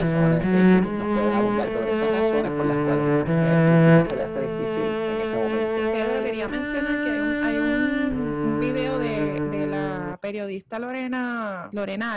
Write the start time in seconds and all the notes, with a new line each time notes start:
0.00 E3
0.42 F#3
0.82 G#3
1.63 A3
2.45 D3
3.26 E3
4.05 A3
6.49 D4
8.12 D3